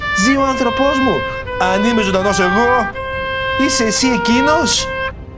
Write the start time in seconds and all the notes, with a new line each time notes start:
0.00 D5
0.38 C5
1.45 B4
2.20 G4
2.94 C5
4.01 A#4
4.77 C5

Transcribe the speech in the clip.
ζει ο άνθρωπός μου. Αν είμαι ζωντανός εγώ, είσαι εσύ εκείνος;